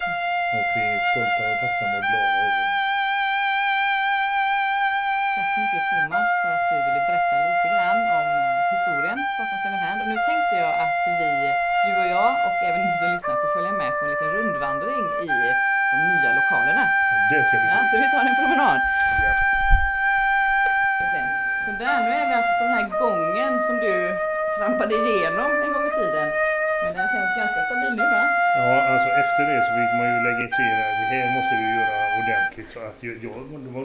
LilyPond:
\new Staff \with { instrumentName = "trumpet" } { \time 4/4 \tempo 4 = 59 f''2 g''2~ | g''2 f''2~ | f''4 g''4 f''2~ | f''4 d''2 g''4~ |
g''1~ | g''4. f''4 dis''4.~ | dis''8 d''4 dis''4 fis''4 f''8~ | f''2 g''2 | }